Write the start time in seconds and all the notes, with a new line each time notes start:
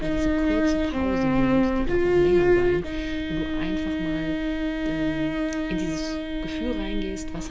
0.00 D#4
0.92 C4
1.88 F4
2.83 D#4